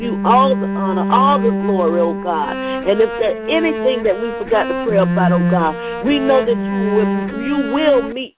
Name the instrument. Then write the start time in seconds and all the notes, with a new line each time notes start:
cello
0.00 G3
2.43 C4
2.82 A#3
3.24 A3
4.06 A#3
4.50 C4
4.88 F3
5.64 A#3
6.08 A3
6.47 G3
7.30 C#4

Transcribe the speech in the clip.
you all the honor, all the glory, oh God. And if there's anything that we forgot to pray about, oh God, we know that you will you will meet